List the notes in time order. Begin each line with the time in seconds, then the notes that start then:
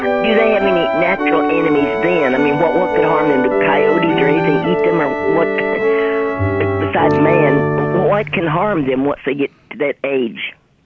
0.00 B3 G4 D5 G5
0.58 C#4 E4 E5
1.16 D4 F#4 A4 F#5
1.75 C#4 E4
2.32 B3 D4 B4
2.89 A3
3.49 G3 E5
4.06 E3 G4 F#5
4.37 G5
4.62 A3 A4 E5
5.21 G3
5.79 A3 C#4
6.37 G2 G4
6.95 D3 A3 F#4 D5